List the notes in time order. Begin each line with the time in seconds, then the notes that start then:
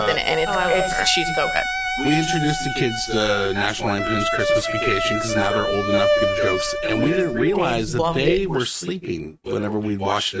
0.00 F#5
3.97 E5
4.38 D5
4.62 E5
5.28 D5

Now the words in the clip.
uh, in it, and it's, Oh, I love it's her. she's so good. we introduced the kids to National Lampoon's Christmas Vacation because now they're old enough to get the jokes, and we didn't realize that they were sleeping whenever we watched it